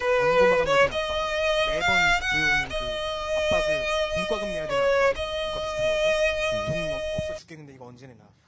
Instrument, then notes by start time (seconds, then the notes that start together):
violin
0.00 B4
0.65 C#5
0.91 D#5
1.80 F5
2.20 F#5
2.69 D#5
4.69 C#5
5.15 D#5